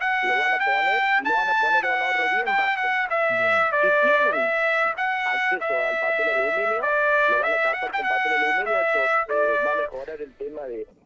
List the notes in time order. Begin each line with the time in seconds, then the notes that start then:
0.00 F#5
0.59 G5
1.24 A5
1.82 F#5
2.45 G5
2.76 F#5
3.10 E5
3.71 D5
4.32 E5
4.97 F#5
5.60 E5
6.81 D5
7.43 E5
7.73 F#5
7.92 G5
8.03 F#5
8.65 E5
9.29 D5